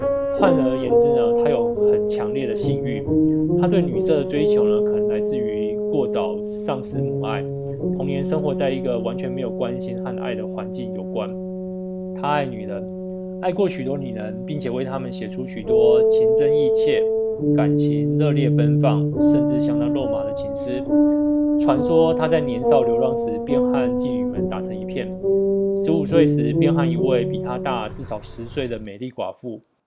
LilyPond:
\new Staff \with { instrumentName = "tuba" } { \time 4/4 \tempo 4 = 69 cis'8 c'8 ais4 gis4 cis8 dis8 | f8 fis8 gis2. | cis4 fis2.~ | fis1~ |
fis2 a2 | d2 d'4 cis'4 | d'4 b4 ais4 b4 | fis4 g4 d8 e8 fis4 | }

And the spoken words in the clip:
换而言之呢，他有很强烈的性欲。他对女色的追求呢，可能来自于过早丧失母爱，童年生活在一个完全没有关心和爱的环境有关。他爱女人，爱过许多女人，并且为他们写出许多情真意切、感情热烈奔放，甚至相当肉麻的情诗。传说他在年少流浪时便和妓女们打成一片，十五岁时便和一位比他大至少十岁的美丽寡妇，